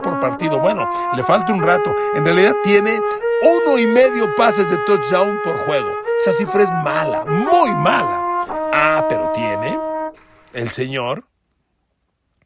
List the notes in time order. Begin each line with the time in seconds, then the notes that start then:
0.00 C#4
0.39 D#4
0.77 F4
1.20 F#4
1.58 G#4
3.20 A#4
4.02 G#4
6.04 A#4
6.46 F#4
6.84 D#4
7.26 G#4
7.46 F#4
7.65 F4
8.51 D#4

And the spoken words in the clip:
por partido. Bueno, le falta un rato. En realidad tiene uno y medio pases de touchdown por juego. Esa cifra es mala, muy mala. Ah, pero tiene el señor